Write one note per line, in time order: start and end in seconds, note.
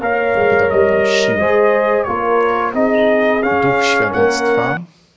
0.00 0.34 A#3
0.00 1.38 A#4
0.00 1.38 C#5
0.00 0.69 F5
0.35 0.69 G#3
0.69 1.36 G3
0.69 2.03 D#5
1.36 2.04 G#3
1.36 2.07 G#4
1.36 2.06 C5
2.03 2.74 A#3
2.03 2.73 F4
2.03 2.74 A#4
2.03 2.71 C#5
2.73 3.42 C4
2.73 3.41 D#4
2.73 4.09 G#4
2.73 3.42 D#5
3.42 4.10 C#4
3.42 4.77 C#4
3.42 4.10 F5
4.09 4.77 A#3
4.09 4.77 A#4
4.09 4.77 F#5